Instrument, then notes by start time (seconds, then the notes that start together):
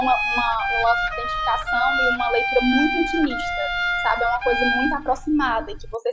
oboe
0.00 G#5
0.59 G5
0.86 F5
1.10 D#5
1.65 F5
2.18 G5
3.29 F5
4.40 G5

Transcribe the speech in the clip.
uma, um lance de identificação e uma leitura muito intimista, sabe? É uma coisa muito aproximada, que você